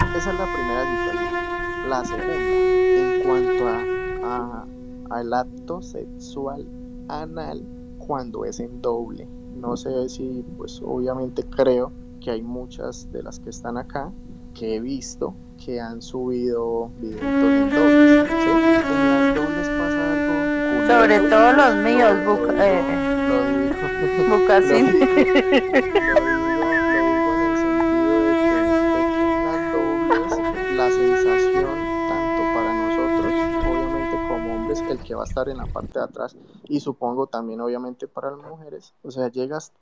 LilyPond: \new Staff \with { instrumentName = "cello" } { \time 4/4 \tempo 4 = 55 f'2 fis'2 | b1~ | b1~ | b2.~ b8. cis'16~ |
cis'16 d'8 e'8 cis'8 d'2~ d'16~ | d'8. cis'4 fis'2 e'16~ | e'1 | fis'4 e'2. | }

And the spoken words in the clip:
Esa es la primera situación. La segunda, en cuanto a, al acto sexual anal cuando es en doble. No sé si, pues obviamente creo que hay muchas de las que están acá que he visto que han subido videitos en dobles, ¿sí? En las dobles pasa algo curioso. Sobre todo los pues, míos, lo, lo, digo, eh, lo, digo, lo, digo, en el sentido de que, de que en las dobles la sensación tanto para nosotros, obviamente como hombres, el que va a estar en la parte de atrás y supongo también obviamente para las mujeres, o sea, llega,